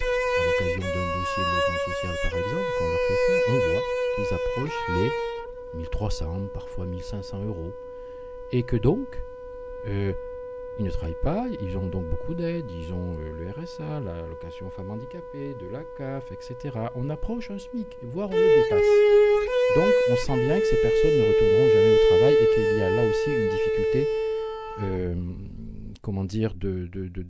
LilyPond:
\new Staff \with { instrumentName = "violin" } { \time 4/4 \tempo 4 = 77 b'4 cis''2 b'4~ | b'2 ais'4 b'4~ | b'1~ | b'1~ |
b'1~ | b'2.~ b'8 a'8 | gis'4 b'4 a'2~ | a'1 | }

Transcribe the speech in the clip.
à l'occasion d'un dossier de logement social par exemple, qu'on leur fait faire, on voit qu'ils approchent les 1300, parfois 1500 euros. Et que donc, euh, ils ne travaillent pas, ils ont donc beaucoup d'aides, ils ont euh, le RSA, la location femmes handicapées, de la CAF, etc. On approche un SMIC, voire on le dépasse. Donc on sent bien que ces personnes ne retourneront jamais au travail et qu'il y a là aussi une difficulté, euh, comment dire, de,